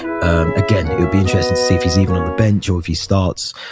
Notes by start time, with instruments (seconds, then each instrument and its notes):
0.00 tuba E4, trombone E4, horn G#4, trumpet B4
0.21 tuba D#4
0.43 tuba C#4, trumpet E5
0.84 tuba A#3, trombone C#4, horn F#4, trumpet F#5
1.02 trumpet E5
1.24 tuba B3, trombone B3, trumpet D#5
2.06 tuba A#3, trombone C#4, trumpet C#5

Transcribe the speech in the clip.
um, again, it would be interesting to see if he's even on the bench or if he starts.